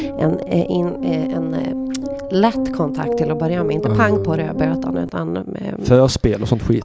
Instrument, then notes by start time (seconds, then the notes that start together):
tuba
0.00 C#4
0.99 C4
2.02 C#4
2.52 C4
3.02 A#3
3.57 G#3
4.06 G3
4.54 C4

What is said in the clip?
en, eh, eh, en eh, lätt kontakt till att börja med. Inte pang på rödbetan utan eh, Förspel och sånt skit.